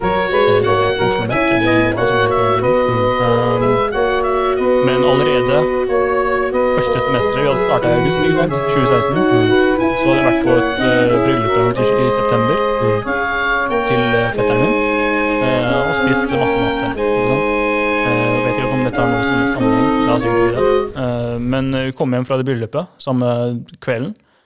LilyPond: <<
  \new Staff \with { instrumentName = "oboe" } { \time 4/4 \tempo 4 = 92 cis''4 fis''4 gis''4 fis''8 e''8 | dis''4. e''8 fis''8 e''8 dis''4~ | dis''4 cis''4 dis''4. e''8 | fis''4 e''4 fis''4 gis''4 |
fis''4 e''4 dis''2 | f''4 g''4 gis''2 | f''4 g''4 gis''2~ | gis''4 f''4 dis''4 cis''8 dis''8 | }
  \new Staff \with { instrumentName = "saxophone" } { \time 4/4 ais'8 b'8 cis''8 ais'8 e''8 dis''8 cis''4 | b'2 cis''4 b'4~ | b'4 cis''4 b'2~ | b'8. c''16 cis''4. b'4 e''8 |
cis''8 dis''8 gis'8 ais'8 c''2 | cis''2 c''2 | gis'4 ais'4 c''2~ | c''4 gis'4 a'4 ais'8 c''8 | }
  \new Staff \with { instrumentName = "viola" } { \time 4/4 fis'2 e'4 fis'4~ | fis'4 gis'4 fis'2~ | fis'2. gis'4 | fis'4 gis'4 fis'4 e'4~ |
e'8 dis'8 e'8 fis'8 gis'2~ | gis'4 ais'4 dis'2 | cis'2 dis'2~ | dis'4 cis'4 dis'4 f'8 fis'8 | }
  \new Staff \with { instrumentName = "tuba" } { \time 4/4 fis8 gis8 ais8 fis8 cis'8 b8 ais4 | b4 ais8 gis8 ais4 b4~ | b4 ais4 b8 ais8 gis8 fis8 | e8 dis8 cis8 cis'8 dis'4 e'8 cis'8 |
ais8 c'8 cis'4 gis2 | cis'4 ais4 gis2 | cis'8 c'8 ais4 gis2~ | gis4 cis'4 c'4 ais8 gis8 | }
>>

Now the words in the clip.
eh, på Oslo Met, eller HiOA som det het på den tiden. Mm. Um, men allerede første semesteret, vi hadde starta i august, ikke sant? 2016, Mm. så hadde jeg vært på et uh, bryllup i, i september Mm. til uh, fetteren min, uh, og spist masse mat der. ikke sant? Uh, vet ikke om dette har noe sammenheng, det har sikkert ikke det. Uh, men vi kom hjem fra det bryllupet samme kvelden,